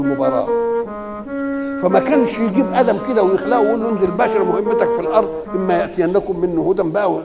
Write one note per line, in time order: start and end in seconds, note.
0.00 0.21 C#4
0.21 0.42 C4
0.45 0.84 A#3
0.84 1.24 G#3
1.24 1.87 C#4
1.89 2.09 C4
2.09 2.30 A#3
2.31 2.52 G#3
2.52 2.94 F#3
2.95 3.37 G#3
3.37 3.78 C#4
3.78 4.19 G#3
4.19 4.61 A3
4.63 5.00 A#3
5.00 5.42 D#3
5.45 5.87 G#3